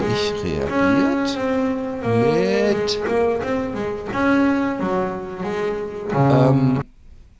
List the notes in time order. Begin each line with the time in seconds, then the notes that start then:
0.00 G#3
0.69 C#4
1.34 C4
2.02 A#3
2.71 G#3
3.07 A#3
3.42 C4
3.74 G#3
4.12 C#4
4.79 F#3
5.43 G#3
6.12 C#3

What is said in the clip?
ich reagiert mit ähm,